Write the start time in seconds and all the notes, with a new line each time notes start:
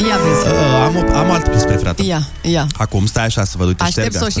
0.00 G#3 B3 B4 E5
0.24 D5
0.45 A3 E4 A4 C#5
0.92 A2 C#4 E4 A4
1.39 D3 D4 F#4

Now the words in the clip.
Ia vezi. Uh, am, o, am o altă piesă preferată. Ia, ia. Acum, stai așa să văd, uite, Aștept șterg să o asta.